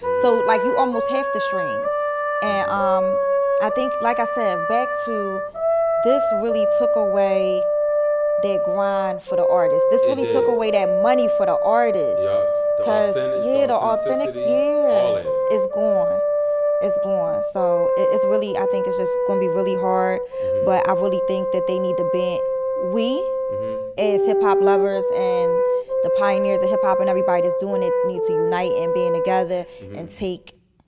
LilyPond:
\new Staff \with { instrumentName = "horn" } { \time 4/4 \tempo 4 = 65 b'4 cis''4 d''4 cis''4 | d''2 e''4 d''4~ | d''2 c''4 ais'8 d''8~ | d''2. dis''8 d''8~ |
d''8 c''8 d''2 c''4 | b'2 c''2~ | c''2 g'4 b'4 | c''2 b'8 a'8 b'4 | }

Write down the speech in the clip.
So like you almost have to stream. And um I think like I said, back to this really took away that grind for the artist. This really took away that money for the artist. Yup. The Cause authentic- yeah, the the authentic, authenticity, yeah, all that. it's gone. It's gone. So it, it's really, I think it's just going to be really hard. Mm-hmm. But I really think that they need to bend. We, Mm-hmm. as hip hop lovers and the pioneers of hip hop and everybody that's doing it, need to unite and being together and take